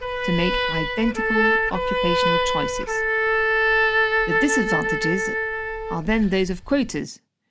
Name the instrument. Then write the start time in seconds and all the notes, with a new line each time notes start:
oboe
0.00 B4
1.15 A4
1.74 B4
2.86 A4